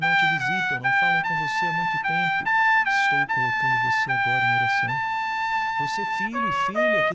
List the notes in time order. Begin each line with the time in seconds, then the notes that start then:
0.01 G5
0.39 F#5
0.83 G5
1.23 A5
2.03 G5
2.45 A5
2.85 G5
3.28 A5
4.08 G5
4.88 A5
6.33 C#5
6.74 D#5